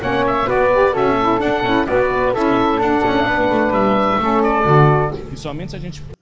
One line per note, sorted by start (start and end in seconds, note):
0.00 0.48 A#3
0.00 0.45 C#4
0.00 0.46 C#5
0.00 0.25 F#5
0.26 0.49 E5
0.45 0.94 B3
0.45 0.68 F#4
0.45 0.93 B4
0.45 0.96 D5
0.72 0.91 G4
0.91 1.40 C#4
0.91 1.15 F#4
0.91 1.86 A4
0.91 1.40 E5
1.19 1.38 E4
1.38 1.61 D4
1.38 1.64 D4
1.38 1.86 F#5
1.64 1.87 C#4
1.64 1.87 E4
1.86 2.35 B3
1.86 2.33 F#4
1.86 2.33 B4
1.86 2.33 D5
2.33 2.79 C#4
2.33 2.80 E4
2.33 3.26 A4
2.33 2.80 E5
2.79 3.02 D4
2.79 4.20 D4
2.79 3.73 F#5
3.05 3.25 C#4
3.25 3.48 B3
3.25 4.20 B4
3.50 3.70 A3
3.70 4.17 G3
3.70 4.42 E5
4.18 4.64 A3
4.18 4.64 C#4
4.18 5.14 A4
4.42 5.12 D5
4.64 5.11 D3
4.64 5.11 F#4